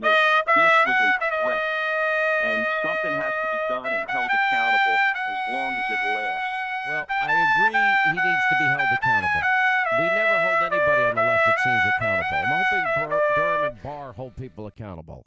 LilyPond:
\new Staff \with { instrumentName = "trumpet" } { \time 4/4 \tempo 4 = 140 dis''4 e''4 fis''8. e''16 dis''4~ | dis''1~ | dis''4 e''8 fis''8 g''2 | fis''1~ |
fis''8 g''8 a''4 g''4 fis''4~ | fis''8 g''8 a''8 gis''8 fis''4 e''4~ | e''4 d''4 e''4 fis''4 | e''8 fis''16 g''16 fis''4 e''8 d''4. | }